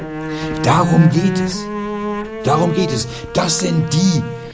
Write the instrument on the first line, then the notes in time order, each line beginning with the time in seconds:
cello
0.00 D#3
0.76 F3
1.14 F#3
1.52 G#3
2.25 A3
3.00 A#3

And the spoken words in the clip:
Darum geht es. Darum geht es. Das sind die,